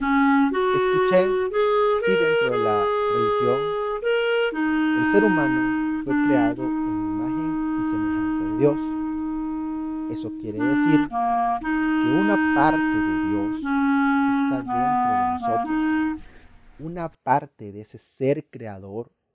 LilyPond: \new Staff \with { instrumentName = "clarinet" } { \time 4/4 \tempo 4 = 119 cis'4 fis'2 gis'4 | ais'4 gis'2. | ais'4 dis'2. | d'4 dis'2.~ |
dis'1~ | dis'4 d'4 ais4 dis'4~ | dis'2. cis'4~ | cis'4 b4. ais8 dis'4 | }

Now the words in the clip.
Escuché, sí dentro de la religión, el ser humano fue creado en imagen y semejanza de Dios. Eso quiere decir que una parte de Dios está dentro de nosotros. Una parte de ese ser creador